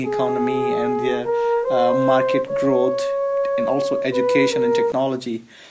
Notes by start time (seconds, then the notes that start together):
0.03 G#4
1.24 A#4
1.64 C5
2.47 C#5
4.11 B4
4.51 A#4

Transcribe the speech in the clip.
economy and their uh, market growth and also education and technology.